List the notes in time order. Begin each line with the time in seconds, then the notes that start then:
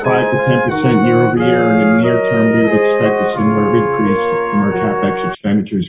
0.00 G#3 D#4 C5 G#5
0.37 F4
0.67 D#3 F#4 A#4 F#5
1.01 C5
1.35 F3 G#4 C#5 F5
2.02 F#3 A#4 D#5
2.53 A#4
2.67 G#3 G#4 C5
3.04 F#4
3.33 C#3 F4 G#4 C#5
4.01 A#3 A#4
4.71 F#3 F#4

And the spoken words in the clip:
five to 10% year over year. And in near term, we would expect a similar increase from our capex expenditures